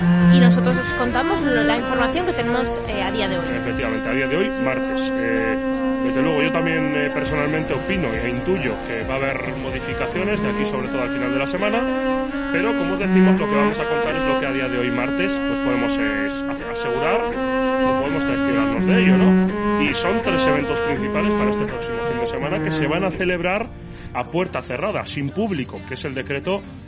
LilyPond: \new Staff \with { instrumentName = "cello" } { \time 4/4 \tempo 4 = 83 f4 f'8 e'8 d'8 c'8 ais4 | c'1~ | c'1~ | c'4. ais8 gis4 cis'4 |
c'4 cis'4 fis8 gis8 ais8 c'8 | cis'2. ais4 | c'4 cis'4 fis4 gis8 ais8 | c'8 ais8 gis4 ais4 dis4 | }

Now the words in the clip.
y nosotros os contamos la información que tenemos eh, a día de hoy. Efectivamente, a día de hoy, martes. Eh, desde luego, yo también eh, personalmente opino e intuyo que va a haber modificaciones de aquí, sobre todo al final de la semana. Pero, como os decimos, lo que vamos a contar es lo que a día de hoy, martes, pues podemos ase- asegurar o podemos cerciorarnos de ello, ¿no? Y son tres eventos principales para este próximo fin de semana que se van a celebrar a puerta cerrada, sin público, que es el decreto